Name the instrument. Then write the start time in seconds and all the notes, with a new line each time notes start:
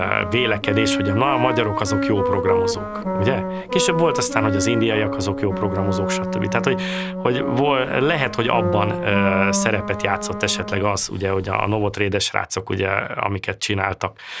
bassoon
0.00 G#3
0.61 C#4
1.23 D#4
1.83 C#4
2.14 B3
2.43 A#3
2.74 G#3
3.03 F#3
3.68 B3
4.28 C#4
4.86 C#3
5.49 F#3
7.28 C#3
7.89 G#3
8.50 F3
9.10 G3
9.72 G#3